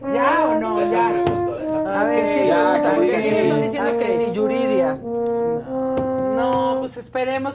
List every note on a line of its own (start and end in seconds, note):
0.01 0.31 C#4
0.31 0.62 D#4
0.63 1.57 F4
1.58 1.89 D#4
1.89 3.12 D4
3.12 3.75 A3
3.75 4.35 A#3
4.35 4.97 C4
5.01 5.62 A#3
5.62 6.87 C4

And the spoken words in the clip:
¿Ya o no? Ya. A ver, sí, Ya, pregunta, que porque aquí están sí. diciendo que sí, Yuridia. No, no, pues esperemos.